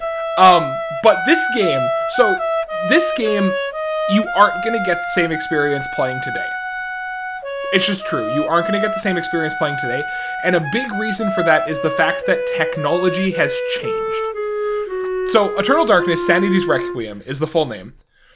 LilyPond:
\new Staff \with { instrumentName = "clarinet" } { \time 4/4 \tempo 4 = 113 e''2 fis''4 e''4 | fis''8 e''8 dis''4 cis''4 dis''4 | f''2 fis''2~ | fis''2 cis''4 dis''4 |
e''4 fis''2. | gis''8 fis''8 e''4 cis''4 b'4 | cis''4 b'4 a'4 gis'4 | fis'4 gis'4 f'2 | }